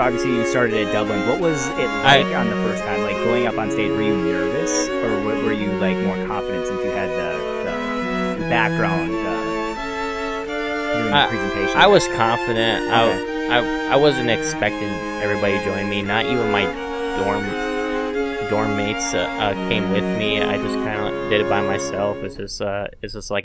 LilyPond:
<<
  \new Staff \with { instrumentName = "violin" } { \time 4/4 \tempo 4 = 86 cis''4 dis''8 f''8 fis''8 f''8 dis''4~ | dis''4 cis''2.~ | cis''4 dis''2 e''4 | gis''4 a''2 f''4 |
g''4 a''4 ais''4 g''4~ | g''4 gis''2 f''4 | fis''2 f''2 | dis''2 cis''2 | }
  \new Staff \with { instrumentName = "violin" } { \time 4/4 gis'2 cis''2 | c''4 gis'2 fis'8 gis'8 | ais'4 b'2.~ | b'4 cis''4 e''4 d''4 |
c''2 ais'2~ | ais'4 c''2 gis'4 | ais'4 gis'2 ais'4~ | ais'4 gis'8 fis'8 f'2 | }
  \new Staff \with { instrumentName = "viola" } { \time 4/4 f'4 dis'4 cis'4 ais'4 | gis'8 fis'8 e'4. dis'8 cis'4 | fis'2. b4 | e'2 a'2 |
g'4 f'2 dis'4~ | dis'2. cis'4~ | cis'4 dis'4 cis'2~ | cis'4 c'4 gis2 | }
  \new Staff \with { instrumentName = "cello" } { \time 4/4 cis'4 c'4 ais8 gis8 fis4 | gis4 cis4 cis'8 b8 ais8 gis8 | fis4 b4. a8 gis8 fis8 | e4 a4 cis'4 d'4 |
e'4 f'4 d'4 dis'4 | dis4 gis2 cis'8 b8 | ais4 c'4 cis'4 ais4 | fis4 gis4 cis2 | }
>>